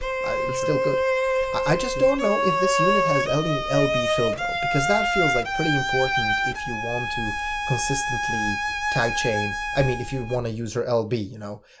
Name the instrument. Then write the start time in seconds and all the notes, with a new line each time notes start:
violin
0.01 C5
2.18 C#5
3.26 D#5
4.37 F5
5.44 G5
6.55 G#5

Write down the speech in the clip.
Uh, it's sure. still good. I, just don't know if this unit has any LB fill though, because that feels like pretty important if you want to consistently tag chain. I mean, if you want to use her LB, you know,